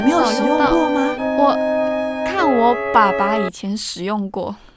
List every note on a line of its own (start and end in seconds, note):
0.00 1.16 B3
0.00 1.16 D4
0.00 1.19 B4
0.00 1.18 G5
1.16 2.34 C4
1.16 2.34 D#4
1.16 2.37 D#5
1.16 2.35 G#5
2.37 3.49 C#4
2.37 3.49 G#4
2.37 3.49 C#5
2.37 3.49 E5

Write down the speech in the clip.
你没有使用过吗？我看我爸爸以前使用过，